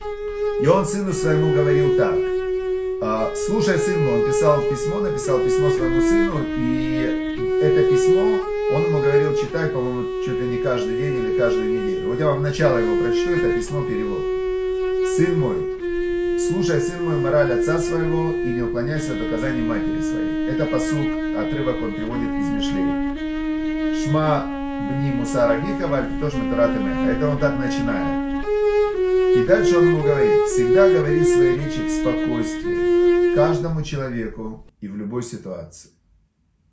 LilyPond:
\new Staff \with { instrumentName = "viola" } { \time 4/4 \tempo 4 = 57 gis'4 fis'2 gis'4~ | gis'4 fis'8 e'8 dis'4 fis'4 | gis'4 fis'2. | f'4 fis'2 f'4~ |
f'2 dis'2~ | dis'4 cis'4 dis'4 cis'4~ | cis'4 c'4 cis'4 gis'8 fis'8 | f'8 gis'8 fis'8 f'8 dis'4 f'4 | }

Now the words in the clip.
И он сыну своему говорил так. «А, Слушай, сын мой, он писал письмо, написал письмо своему сыну, и это письмо он ему говорил читать, по-моему, чуть ли не каждый день или каждую неделю. Вот я вам начало его прочту, это письмо, перевод. Сын мой, Слушай, сын мой, мораль отца своего и не уклоняйся от указаний матери своей. Это посук, отрывок он приводит из Мишлеи. Шма бни мусара вика, вальти тоже метурат меха. Это он так начинает. И дальше он ему говорит, всегда говори свои речи в спокойствии, каждому человеку и в любой ситуации.